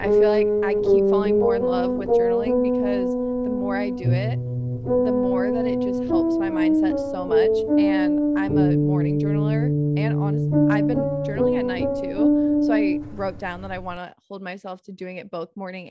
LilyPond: \new Staff \with { instrumentName = "tuba" } { \time 4/4 \tempo 4 = 148 gis2 g4 gis8 ais8 | b4 ais4 b2~ | b2 b,2 | b2. e'4 |
dis'4 cis'4 a4 d'4~ | d'4 d2.~ | d2 d'4 cis'4 | b4 cis'4 d'2 | }